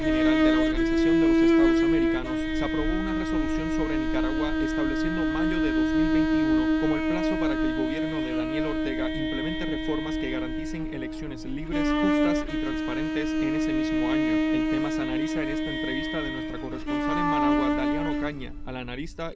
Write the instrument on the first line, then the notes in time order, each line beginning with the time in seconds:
viola
0.00 D#4
0.75 E4
2.23 D#4
11.71 D4
12.47 D#4
16.85 D4